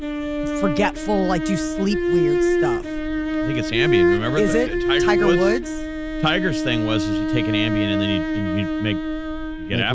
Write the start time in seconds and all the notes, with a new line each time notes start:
0.00 D4
0.95 D#4
1.88 F4
2.83 D#4
3.73 F4
4.20 D#4
4.69 F4
5.62 D#4